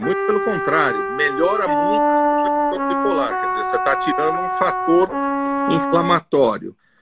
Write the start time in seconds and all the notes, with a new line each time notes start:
0.02 G4
1.65 D4
2.75 C#4
3.29 F#4
5.11 C#4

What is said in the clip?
muito pelo contrário, melhora muito o bipolar. Quer dizer, você está tirando um fator inflamatório.